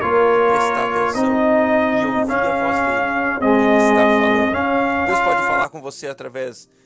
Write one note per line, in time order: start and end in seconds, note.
0.00 1.14 A#3
0.00 1.14 F4
0.00 1.13 A#4
0.00 1.13 C#5
1.13 2.27 C4
1.13 2.27 D#4
1.13 5.65 G#4
1.13 2.27 D#5
2.27 3.40 C#4
2.27 3.39 C#4
2.27 3.41 F5
3.39 4.52 G#3
3.39 4.52 C4
3.39 4.53 D#5
4.52 5.08 C#4
4.52 5.65 C#4
4.52 5.65 F5
5.10 5.65 F4